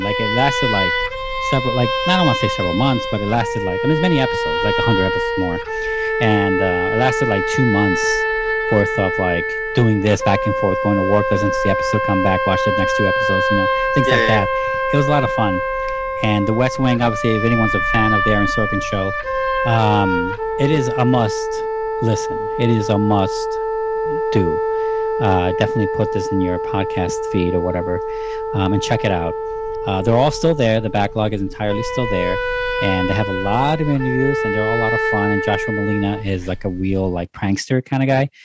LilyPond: \new Staff \with { instrumentName = "oboe" } { \time 4/4 \tempo 4 = 53 b'4 c''2 ais'4~ | ais'4 a'2.~ | a'4 c''2.~ | c''2. d''4~ |
d''4 c''8 ais'8 a'2~ | a'1~ | a'1 | b'2 a'2 | }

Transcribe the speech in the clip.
Like it lasted like several, like I don't want to say several months, but it lasted like I mean, as many episodes, like hundred episodes more, and uh, it lasted like two months worth of like doing this back and forth, going to work, listen to the episode, come back, watch the next two episodes, you know, things Yeah, like yeah, that. It was a lot of fun. And The West Wing, obviously, if anyone's a fan of the Aaron Sorkin show, um, it is a must listen. It is a must do. Uh, definitely put this in your podcast feed or whatever um, and check it out. Uh, they're all still there. The backlog is entirely still there. And they have a lot of interviews and they're all a lot of fun. And Joshua Malina is like a real like prankster kind of guy.